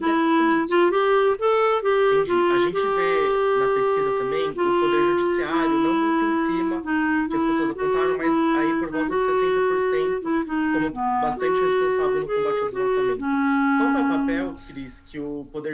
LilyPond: \new Staff \with { instrumentName = "clarinet" } { \time 4/4 \tempo 4 = 132 e'4. f'8 g'4 a'4 | g'4 f'4 g'2~ | g'2 f'2 | e'2. dis'4 |
e'4 fis'4 e'4. dis'8 | fis'2~ fis'8 e'8 dis'4 | b4 fis'2 gis'4 | fis'4 cis'2. | }